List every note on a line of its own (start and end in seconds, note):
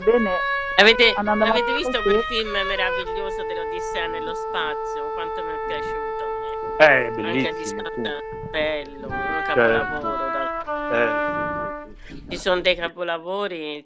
0.00 0.88 C#5
0.88 1.19 B4
1.25 1.54 C#5
1.54 1.80 A#4
1.80 2.42 D#5
2.44 2.75 C#5
2.75 3.04 B4
3.04 9.08 A4
9.08 9.68 G4
9.68 9.99 F#4
10.02 10.64 E4
10.65 11.88 D4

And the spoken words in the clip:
bene. Avete, avete visto quel film meraviglioso dell'Odissea nello spazio? Quanto mi è piaciuto a me. Eh, bellissimo. Anche sì. bello, un capolavoro. Certo. Da... Eh, sì, sì, sì. Ci sono dei capolavori